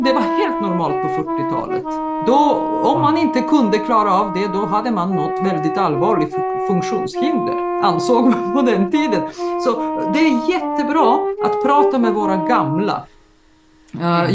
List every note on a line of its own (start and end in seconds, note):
0.00 0.81 E4
0.83 1.23 F#4
1.23 1.63 E4
1.65 1.81 F#4
1.81 5.05 D#4
5.05 5.87 F#4
5.89 6.27 F4
6.27 7.09 F#4
7.09 8.90 F4
8.90 9.30 D#4
9.34 9.71 F4
9.71 10.53 D#4
10.56 10.96 D4
10.96 11.34 G4
11.34 11.73 G#4
11.73 11.94 G4
11.98 12.16 F4
12.16 12.97 D#4